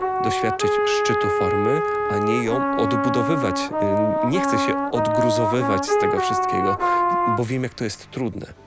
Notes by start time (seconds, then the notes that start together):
0.00 F#4
0.59 G#4
2.49 C#4
3.71 D#4
4.31 C#4
4.95 D#4
5.57 C#4
5.87 G#4
6.16 F#4
6.80 F4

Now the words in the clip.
doświadczyć szczytu formy, a nie ją odbudowywać. Nie chcę się odgruzowywać z tego wszystkiego, bo wiem, jak to jest trudne.